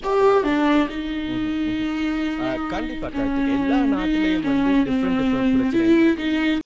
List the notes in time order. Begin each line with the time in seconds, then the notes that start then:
0.03 G4
0.43 D4
0.89 D#4
3.13 C#4
3.97 D#4
4.43 C#4
4.86 C4
5.72 E4
6.17 D#4